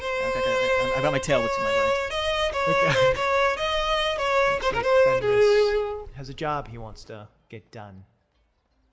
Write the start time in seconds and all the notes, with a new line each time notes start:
0.00 C5
1.28 C#5
2.10 D#5
2.52 C#5
2.93 C5
3.15 C#5
3.57 D#5
4.17 C#5
4.62 C5
4.73 A#4
4.82 C5
5.20 G#4